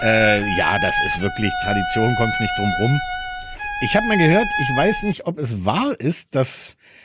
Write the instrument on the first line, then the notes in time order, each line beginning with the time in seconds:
violin
0.00 F#5
0.41 G#5
1.19 F#5
3.58 G#5